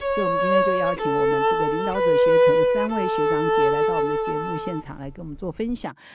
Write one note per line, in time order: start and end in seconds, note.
0.00 0.97 C#5
0.98 1.94 A4
1.94 2.88 B4
2.88 4.82 A4